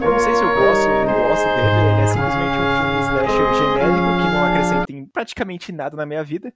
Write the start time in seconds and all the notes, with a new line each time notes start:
0.00 A#3 F4 A#4 C#5
0.55 G3 D#4
1.06 G#3 G#4 C5
1.60 G#2
2.14 C#3 C#4 F5
3.25 G#3 C4 D#5
3.79 F3 C#4 F5
4.32 D4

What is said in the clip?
Eu não sei se eu gosto ou não gosto dele, ele é simplesmente um filme slasher genérico, que não acrescenta em praticamente nada na minha vida.